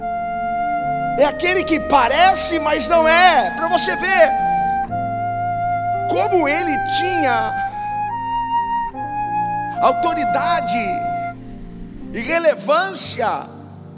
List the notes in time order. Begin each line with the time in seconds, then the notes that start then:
0.00 F5
1.22 D#5
3.23 G#5
4.06 G5
4.89 F5
6.48 G5
7.70 G#5
8.09 A#5
8.94 G#5
9.74 F5